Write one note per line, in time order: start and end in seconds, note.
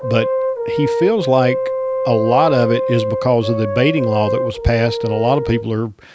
0.00 0.56 C5
0.56 1.13 A#4
1.16 3.40 C5
3.40 3.96 C#5
3.96 4.53 C5
4.54 5.67 A#4